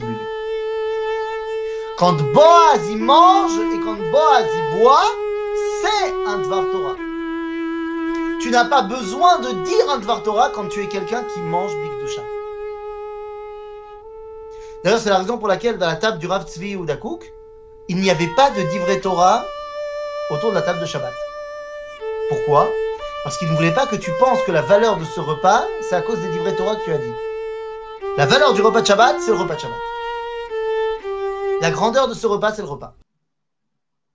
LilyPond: \new Staff \with { instrumentName = "violin" } { \time 4/4 \tempo 4 = 60 a'2 gis'4 e'4 | a'4 gis'4 fis'4 e'4~ | e'4 fis'4 gis'2~ | gis'2 a'2~ |
a'2 ais'8 c''8 d''4~ | d''2 a'4 d''4 | c''8 ais'8 a'2. | g'4 f'8 ais'4 a'8 g'4 | }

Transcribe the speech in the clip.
buvait. Quand Boaz y mange et quand Boaz y boit, c'est un Dvar Torah. Tu n'as pas besoin de dire un Dvar Torah quand tu es quelqu'un qui mange Big Dusha. D'ailleurs, c'est la raison pour laquelle dans la table du Rav Tzvi ou d'Akouk, il n'y avait pas de divrei Torah autour de la table de Shabbat. Pourquoi? Parce qu'il ne voulait pas que tu penses que la valeur de ce repas, c'est à cause des divrei Torah que tu as dit. La valeur du repas de Shabbat, c'est le repas de Shabbat. La grandeur de ce repas, c'est le repas.